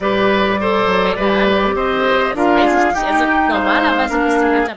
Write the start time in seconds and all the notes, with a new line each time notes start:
0.00 G3 G4 B4 D5
0.60 A4 C5
0.86 F#3
1.16 G3 G4 B4
1.73 C4 C5 D#5
2.34 D4 F4 A#4 F5
2.65 G#4
2.93 D#4 G4 G5
3.52 G#3 C5 F5
4.08 A#3 D4 A#4
4.40 G#4